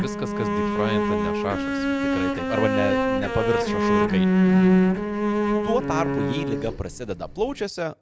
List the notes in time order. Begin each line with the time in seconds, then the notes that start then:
0.00 G#3
1.52 C#4
2.36 C4
3.25 A#3
3.65 G#3
4.09 F#3
4.95 G#3
5.79 C#3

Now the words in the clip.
viskas, kas deep fryinta, ne šašas. Tikrai taip. Arba ne, nepavirs šašu ilgainiui. Tuo tarpu, jei lyga prasideda plaučiuose,